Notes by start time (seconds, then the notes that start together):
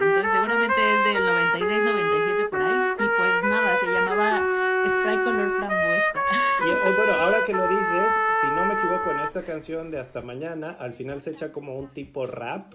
0.00 G4
0.23 A4
0.46 A#4
0.68 C5
1.14 A#4
1.60 G#4
2.52 F#4
2.98 A#4
3.42 B4
3.86 A#4
4.10 G#4
4.31 F#4
5.68 D#5
6.14 C#5
6.60 B4
7.52 A4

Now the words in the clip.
Entonces seguramente es del 96, 97 por ahí. Y pues nada, se llamaba Spray Color Frambuesa. Y oh, bueno, ahora que lo dices, si no me equivoco en esta canción de Hasta Mañana, al final se echa como un tipo rap.